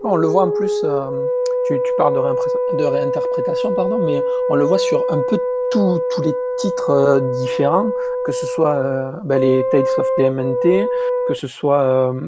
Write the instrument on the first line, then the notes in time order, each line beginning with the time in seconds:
horn
0.00 G#4
1.04 B4
9.32 C5
10.36 B4